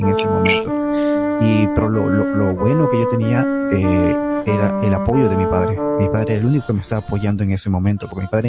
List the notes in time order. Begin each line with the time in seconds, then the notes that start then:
0.00 A3
0.65 D4
1.91 C#4
2.56 B3
3.19 C#4
3.81 D4
4.45 G3
5.10 A3
5.74 D3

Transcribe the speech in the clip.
en ese momento. Y, pero lo, lo, lo bueno que yo tenía, eh, era el apoyo de mi padre. Mi padre era el único que me estaba apoyando en ese momento, porque mi padre